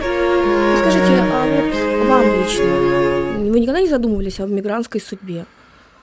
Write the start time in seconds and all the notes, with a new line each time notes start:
0.00 A#3 F4 A#4 C#5
0.43 G#3
0.83 F#3 D#4
1.27 D#3
1.69 G#3 G#4 C5
2.52 C#3 F4 C#5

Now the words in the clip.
А скажите, а вот вам лично, вы никогда не задумывались о мигрантской судьбе?